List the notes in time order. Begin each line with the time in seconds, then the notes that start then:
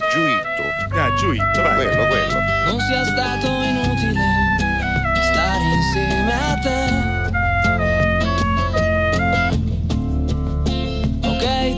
0.00 D#5
0.44 E5
0.91 C#5
1.38 E5
1.83 D#5
2.28 E5
2.77 F#5
3.22 G#5
4.15 A5
4.59 G#5
4.82 F#5
5.04 E5
5.48 A#5
5.93 G#5
6.39 F#5
7.32 F5
7.78 D#5
8.24 C#5
8.73 D#5
9.18 F5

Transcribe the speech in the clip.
Giuitto. ah, giuitto vai Quello, quello. Non sia stato inutile stare insieme a te. Ok,